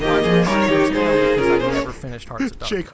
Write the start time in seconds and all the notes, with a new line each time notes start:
0.00 D#3 A#3 G4 D#5
0.23 F3 G#4
0.45 G3 D#4 A#4 C#5
0.68 D#3 G4
0.92 G#3 G#4 C5
1.16 A#3
1.36 C#4 F4 A#4
1.59 A#3 C#4 C5
1.74 C#5